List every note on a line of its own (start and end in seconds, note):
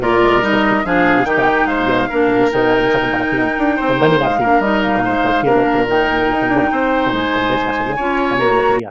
0.01 0.22 A#3
0.01 0.42 F4
0.01 0.85 A#4
0.01 0.44 D5
0.22 0.41 G#3
0.41 0.83 G3
0.41 0.84 D#4
0.41 0.85 D#5
0.84 1.24 F3
0.84 1.25 D4
0.84 1.27 G#4
0.84 1.25 F5
1.24 1.65 D#3
1.24 2.09 D#4
1.24 1.68 G4
1.24 1.66 G5
1.65 2.07 G#3
1.65 2.09 C5
1.65 2.50 F5
2.09 2.52 A#3
2.09 2.51 D4
2.09 3.76 A#4
2.51 3.36 D#3
2.51 4.40 D#4
2.51 4.19 G5
3.36 3.57 D#4
3.58 3.78 D4
3.76 3.98 C4
3.76 4.39 C5
3.98 4.19 A#3
4.20 4.41 G#3
4.20 4.60 F5
4.39 4.59 A#3
4.39 4.62 D4
4.39 5.02 A#4
4.59 5.01 G3
4.59 5.45 D#4
4.59 4.81 D#5
4.82 5.87 F5
5.04 5.44 G#3
5.04 5.44 C5
5.44 5.86 A#3
5.44 5.86 D4
5.44 6.70 A#4
5.86 6.30 D#3
5.86 7.96 D#4
5.86 7.14 G5
6.30 6.48 D#4
6.48 6.69 D4
6.71 7.13 C4
6.71 7.96 C5
7.13 7.97 G#3
7.13 8.39 G#5
7.96 8.38 C#4
7.96 8.41 F4
7.96 8.79 C#5
8.38 8.80 A#3
8.38 8.80 F#4
8.38 8.80 A#5